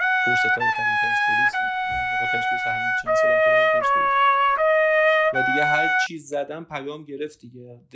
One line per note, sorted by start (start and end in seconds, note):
0.00 0.57 F#5
0.59 0.75 A5
0.75 1.51 G#5
1.53 3.04 F#5
3.06 3.81 D#5
3.81 4.57 C#5
4.57 5.33 D#5
5.34 6.07 F#5